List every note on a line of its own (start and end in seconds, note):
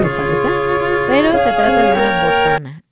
0.00 1.29 C#3
0.00 1.30 F4
0.00 1.31 G#4
0.00 1.31 C#5
1.30 1.64 C#4
1.30 1.94 G#4
1.30 2.58 C#5
1.30 1.93 F5
1.65 1.81 C4
1.81 1.96 C#4
1.93 2.58 A#3
1.93 2.58 A#4
1.93 2.58 G5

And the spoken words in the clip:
me parece pero se trata de una botana.